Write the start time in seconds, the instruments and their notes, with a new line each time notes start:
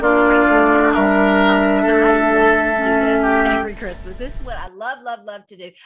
0.00 bassoon A#3, clarinet D4, oboe F4, flute D5
0.48 bassoon A3
0.94 bassoon G3, oboe A#4, flute E5
1.82 bassoon A3, oboe A4
2.75 clarinet C#4
3.22 oboe G4